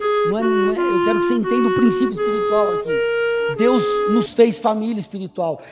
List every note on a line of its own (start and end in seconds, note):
0.00 0.33 G#4
0.38 0.74 F#4
0.74 1.40 F4
1.40 2.11 F#4
2.14 2.84 G#4
2.84 3.56 A#4
3.56 4.26 G#4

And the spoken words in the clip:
Não é, não é, eu quero que você entenda o princípio espiritual aqui. Deus nos fez família espiritual.